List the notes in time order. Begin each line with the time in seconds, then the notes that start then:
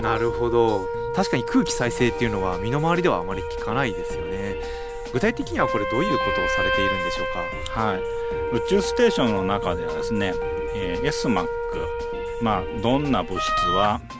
0.00 A#4
5.57 C5
7.78 A#4
13.35 D#5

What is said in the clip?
なるほど。確かに空気再生っていうのは身の回りではあまり聞かないですよね。具体的にはこれどういうことをされているんでしょうか？はい、宇宙ステーションの中ではですね、えー SMAC、まあ、どんな物質は、